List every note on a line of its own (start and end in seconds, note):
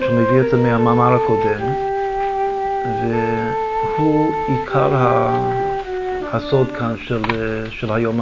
0.00 0.39 C5
0.39 0.78 A#4
0.78 1.55 A4
1.58 3.10 G4
3.10 4.66 A4
4.69 5.83 G4
5.83 6.21 F#4
6.21 6.99 D4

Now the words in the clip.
שהוא מביא את זה מהמאמר הקודם, והוא עיקר הסוד כאן של, של היום